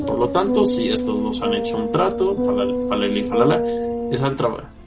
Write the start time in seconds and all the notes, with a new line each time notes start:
0.00 C#4
0.45 B3
1.40 A#3
2.36 B3
3.30 A#3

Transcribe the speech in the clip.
Por lo tanto, si estos dos han hecho un trato, falal- falele y falala, están traba-